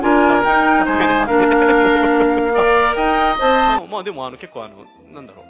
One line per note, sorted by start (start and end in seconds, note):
0.00 0.44 D4
0.00 0.42 F4
0.00 0.85 A#4
0.00 0.43 G#5
0.44 0.87 D#4
0.44 1.26 D#4
0.44 0.86 G5
0.85 1.28 G#3
0.85 1.26 C5
0.85 1.26 G#5
1.26 2.96 A#3
1.26 2.51 D4
1.26 2.52 A#4
1.26 2.93 F5
2.51 3.35 A#4
2.51 2.95 D5
2.94 3.38 D#4
2.94 3.78 D#5
2.94 3.36 G5
3.38 3.78 C4
3.38 3.78 C5
3.38 3.78 A5